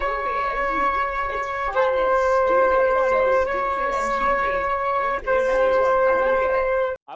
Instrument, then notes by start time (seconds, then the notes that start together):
flute
0.00 C#5
1.74 C5
3.45 C#5
5.26 C5